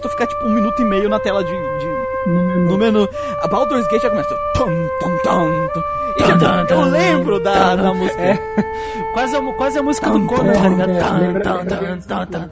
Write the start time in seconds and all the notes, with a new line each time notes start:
0.00 D5
1.06 C5
3.12 D5
4.66 C5
5.68 D5
6.71 C5
7.26 A#4
7.81 A4